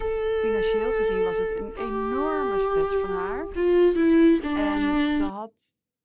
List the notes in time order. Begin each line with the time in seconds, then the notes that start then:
0.00 A4
1.76 G4
3.55 F4
3.95 E4
4.43 D4